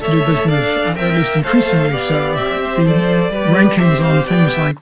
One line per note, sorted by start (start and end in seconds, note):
0.00 0.48 A3
0.00 0.94 A4
0.00 0.48 C#5
0.00 0.49 E5
0.48 0.96 D4
0.48 0.95 D5
0.48 0.95 F5
0.94 1.19 C4
0.94 1.42 A#4
0.94 1.42 E5
0.94 1.42 G5
1.19 1.43 A#3
1.42 1.91 A3
1.42 1.91 A4
1.42 1.90 C5
1.42 2.34 F5
1.91 2.38 B3
1.91 2.85 G4
1.91 2.62 D5
2.34 2.86 C4
2.34 2.81 E5
2.63 3.31 C5
2.85 3.29 F3
2.85 3.32 A4
2.85 3.78 D5
3.29 3.76 G3
3.29 4.71 G4
3.29 3.78 B4
3.78 4.24 C4
3.78 4.27 C5
3.78 4.01 E5
4.02 4.25 F5
4.24 4.71 B3
4.24 4.50 D5
4.24 4.71 G5
4.51 4.71 E5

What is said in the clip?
to do business, uh, or at least increasingly so. The rankings on things like